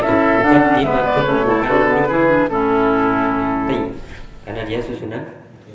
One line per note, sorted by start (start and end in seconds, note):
0.00 0.42 C#4
0.00 0.42 E4
0.00 0.82 A4
0.00 0.43 E5
0.42 0.61 D4
0.42 0.83 D4
0.42 0.82 F#5
0.61 0.81 C#4
0.82 1.24 G#3
0.82 1.23 B3
0.82 1.46 B4
0.82 1.02 E5
1.04 1.22 D5
1.22 1.67 A3
1.22 1.44 C#4
1.22 1.63 C#5
1.45 1.65 E4
1.45 2.08 A4
1.65 2.09 D3
1.65 1.87 F#4
1.65 2.47 B4
1.87 2.08 B3
2.08 2.49 E3
2.08 2.28 E4
2.08 2.49 G#4
2.28 2.48 D4
2.48 3.93 A2
2.48 3.94 C#4
2.48 3.95 E4
2.48 3.92 A4